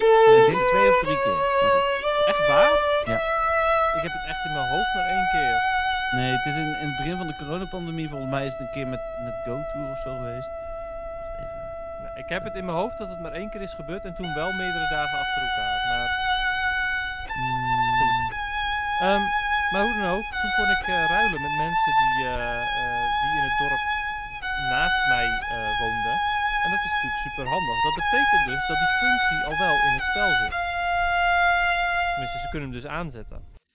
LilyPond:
\new Staff \with { instrumentName = "violin" } { \time 4/4 \tempo 4 = 59 a'8 b'8 cis''4 d''4 e''4 | fis''1 | e''1~ | e''2 fis''2~ |
fis''4 a''4 gis''2 | fis''8 gis''8 a''4 gis''2 | fis''4 gis''2 ais''8 gis''8 | fis''4 gis''8 fis''8 f''2 | }